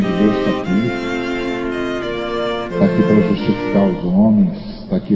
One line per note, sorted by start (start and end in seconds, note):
0.00 0.66 C4
0.00 0.64 D#4
0.00 0.66 G4
0.00 0.64 D#5
0.64 2.00 A3
0.64 1.99 C4
0.64 4.03 F4
0.64 1.65 F5
1.71 2.02 D#5
2.02 2.69 A#3
2.02 2.71 A#3
2.02 2.69 D5
2.69 3.37 F3
2.69 3.37 A3
2.69 3.37 C5
3.37 4.05 A#2
3.37 4.04 D4
3.37 4.05 A#4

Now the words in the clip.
de Deus está aqui, está aqui para justificar os homens, está aqui